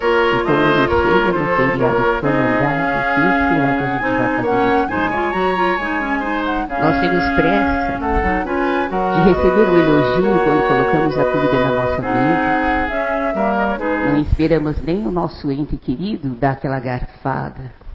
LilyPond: <<
  \new Staff \with { instrumentName = "flute" } { \time 4/4 \tempo 4 = 135 cis''4 dis''4 cis''4 c''4 | cis''4 dis''4 f''2~ | f''8 fis''8 gis''4 fis''4 gis''4 | ais''4 gis''4. fis''8 f''4~ |
f''2 fis''4 gis''4 | fis''4 dis''2 fis''4~ | fis''4 dis''2 fis''4~ | fis''4 e''4. dis''16 cis''16 b'4 | }
  \new Staff \with { instrumentName = "oboe" } { \time 4/4 ais'4 c''4 ais'4 a'4 | ais'4 gis'2.~ | gis'2 cis''4 c''8 cis''8~ | cis''2 c''4 gis'4~ |
gis'2 a'4 b'4 | ais'4 b'2 cis''4~ | cis''4 b'2 gis'4~ | gis'2 ais'4 gis'4 | }
  \new Staff \with { instrumentName = "clarinet" } { \time 4/4 f'1~ | f'4 dis'4 cis'2~ | cis'4 dis'4 cis'4 dis'8 f'8 | fis'8 f'8 dis'8 cis'8 dis'4 cis'4~ |
cis'2~ cis'8 dis'8 f'4 | fis'1~ | fis'2. dis'4~ | dis'4 cis'4 ais4 dis'4 | }
  \new Staff \with { instrumentName = "bassoon" } { \time 4/4 ais4 a4 ais4 f4 | ais4 c'4 cis'2 | cis4 c'4 ais4 gis4 | fis4 gis2 cis4~ |
cis4 cis'4 a8 fis8 cis'4 | fis4 b2 ais4~ | ais4 b2 c'4~ | c'4 cis'4 g4 gis4 | }
>>